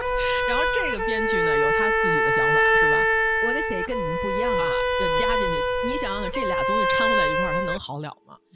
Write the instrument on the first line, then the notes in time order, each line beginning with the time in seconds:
oboe
0.00 B4
0.97 A4
3.89 B4
6.33 C5